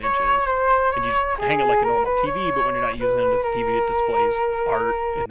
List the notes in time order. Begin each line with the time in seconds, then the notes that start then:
0.02 C#5
0.46 C5
0.91 C#5
1.38 G#4
1.83 A#4
2.04 B4
2.26 C#5
2.99 B4
3.43 A#4